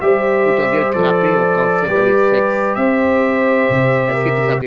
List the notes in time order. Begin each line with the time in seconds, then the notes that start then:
0.00 G3 G4 C5 E5
0.92 F3 A4 D5
1.87 G3 G4 B4
2.75 C4 C5 E5
3.69 C3
4.13 A#4